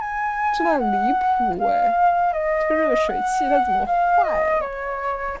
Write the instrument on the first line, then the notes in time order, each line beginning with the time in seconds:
flute
0.00 G#5
0.78 F#5
1.58 F5
2.33 D#5
3.08 F#5
3.86 F5
4.23 D#5
4.61 C#5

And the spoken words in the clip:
真的很离谱哎！这个热水器它怎么坏了？